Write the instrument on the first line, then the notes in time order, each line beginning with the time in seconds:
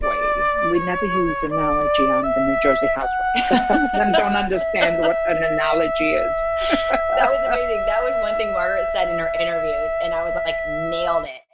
flute
0.01 D5
0.74 C#5
1.49 D5
2.22 E5
2.99 F#5
4.53 E5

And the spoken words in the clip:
way. We never use analogy on the New Jersey Housewives some of them don't understand what an analogy is. that was amazing. That was one thing Margaret said in her interviews, and I was like, nailed it.